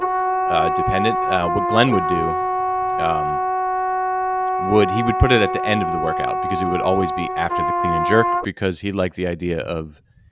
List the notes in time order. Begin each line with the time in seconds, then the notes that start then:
0.00 F#4
1.41 F4
1.89 F#4
7.49 F4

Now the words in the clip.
uh, dependent. Uh, what Glenn would do, um, would he would put it at the end of the workout because it would always be after the clean and jerk because he liked the idea of,